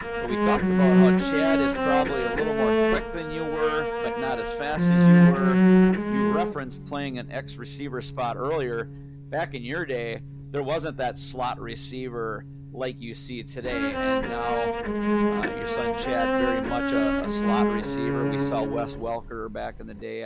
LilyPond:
\new Staff \with { instrumentName = "cello" } { \time 4/4 \tempo 4 = 101 ais8 gis8 fis4 cis'4 c'8 ais8 | a4 ais2. | f4 fis4 gis4 cis4~ | cis1~ |
cis1~ | cis2. cis'8 c'8 | ais4 gis4 ais4 c'4 | cis'4 gis4 cis2 | }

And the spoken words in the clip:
But we talked about how Chad is probably a little more quick than you were, but not as fast as you were. You referenced playing an X receiver spot earlier. Back in your day, there wasn't that slot receiver like you see today. And now uh, your son Chad very much a, a, slot receiver. We saw Wes Welker back in the day.